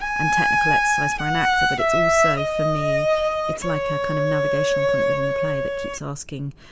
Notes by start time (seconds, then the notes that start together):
0.00 G#5
1.18 F#5
1.78 E5
2.36 D#5
3.61 C#5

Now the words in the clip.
and technical exercise for an actor, but it's also, for me, it's like a kind of navigational point within the play that keeps asking